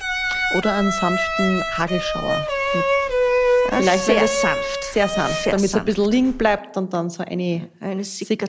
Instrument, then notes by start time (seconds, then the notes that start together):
violin
0.00 F#5
0.62 E5
1.87 D#5
2.48 C#5
3.09 B4
3.70 C#5
4.95 D#5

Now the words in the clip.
Oder einen sanften Hagelschauer. Mit Vielleicht, sehr es sanft. sehr sanft, Sehr damit es ein sanft. bisschen liegen bleibt und dann so eine Eine sickert.